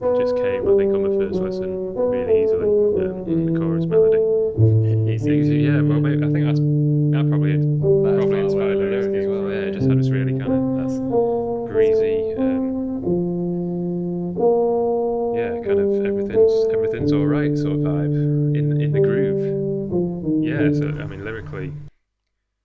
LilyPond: \new Staff \with { instrumentName = "tuba" } { \time 4/4 \tempo 4 = 92 b4 g4 fis4 b8 a8 | gis8 fis8 e4 a4 a,4 | d1 | g2. c4 |
c'4 ais4 a4 c'4 | f2 ais2 | g4 a4 d2~ | d4 g4. f8 dis8 d8 | }